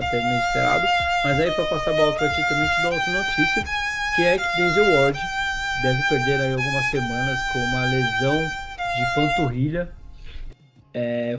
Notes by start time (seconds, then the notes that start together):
0.00 F5
1.45 D#5
2.18 F5
2.90 G5
3.66 G#5
4.37 F5
5.14 G5
6.57 G#5
6.95 G5
8.77 F5